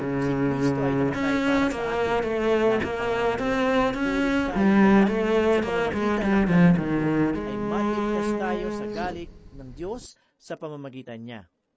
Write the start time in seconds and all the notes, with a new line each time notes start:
0.00 C#3
1.14 C#4
1.71 A#3
2.23 A3
2.83 A#3
3.38 C4
3.94 C#4
4.55 G3
5.07 A3
5.63 A#3
5.93 G#3
6.22 G3
6.47 F3
6.77 D#3
7.33 G#3